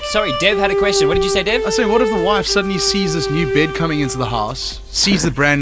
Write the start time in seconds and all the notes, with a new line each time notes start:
0.00 D5
0.49 G4
1.45 A4
2.47 G4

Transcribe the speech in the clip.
sorry, Dev had a question. What did you say, Dev? I was saying, what if the wife suddenly sees this new bed coming into the house, sees the brand